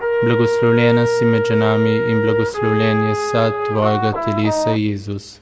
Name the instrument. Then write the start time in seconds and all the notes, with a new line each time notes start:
trombone
0.00 A#4
2.53 G#4
3.81 F#4
4.15 E4
4.45 D#4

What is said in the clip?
blagoslovljena si med ženami in blagoslovljen je sad tvojega telesa Jezus.